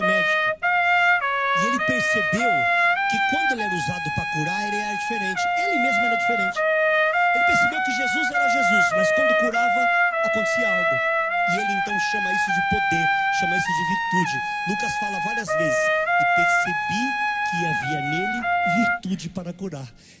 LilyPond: \new Staff \with { instrumentName = "trumpet" } { \time 4/4 \tempo 4 = 101 dis''4 f''4 cis''4 dis''4 | f''4 g''4 gis''2~ | gis''4 f''2 dis''4 | f''4 fis''4 f''4 dis''4 |
f''4 e''2 f''8 g''8 | gis''4 g''2 ais''4 | gis''2 dis''4 f''4 | gis''2 fis''4 f''4 | }